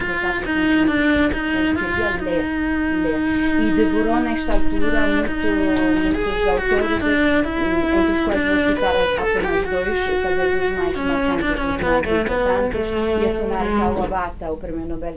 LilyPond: \new Staff \with { instrumentName = "cello" } { \time 4/4 \tempo 4 = 137 f'4 dis'4 d'4 dis'4 | f'4 dis'2.~ | dis'2. d'4 | dis'2 gis'4 fis'8 e'8 |
d'4 e'2 d'4 | b'4 a'8 g'8 fis'2~ | fis'4 cis'4 d'8 cis'8 b8 a8 | b4 a2 gis4 | }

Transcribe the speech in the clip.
contato com os livros. Ele queria ler ler. E devorou nesta altura muito, muitos autores, eh, entre os quais vou citar apenas dois, talvez os mais marcantes, os mais importantes. Yasunari Kawabata, o Prêmio Nobel